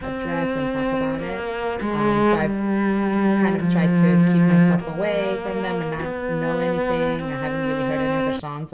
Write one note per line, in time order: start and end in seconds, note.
0.01 1.19 C4
1.19 1.79 A#3
1.81 2.38 G#3
2.38 3.58 G3
3.60 4.79 F3
4.79 5.99 A#3
6.01 7.19 B3
7.19 8.39 C4